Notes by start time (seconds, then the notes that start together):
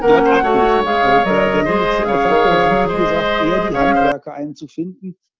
0.00 A#3 C#4 A#4 F#5
0.24 C5
0.42 A3 F#4 C#5
0.83 G#3 G#4 F5
1.24 F#3 A#4 D#5
1.64 G#3 G#4 C5
2.05 C#3 C#5 F5
2.28 D#3
2.48 F3
2.69 F#3
2.88 G#3 C5 D#5
3.72 C#4 C#5 F5
3.94 C5